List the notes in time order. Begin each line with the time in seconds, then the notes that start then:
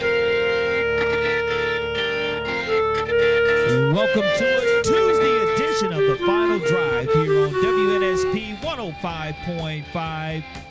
0.00 A#4
2.66 A4
3.08 A#4
3.96 C5
4.19 D5
4.39 C5
4.62 A#4
4.84 A4
5.94 G4
6.18 F4
6.59 A#4
7.05 A4
7.26 G4
7.50 F#4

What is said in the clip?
it. Welcome to a Tuesday edition of the Final Drive here on WNSP 105.5.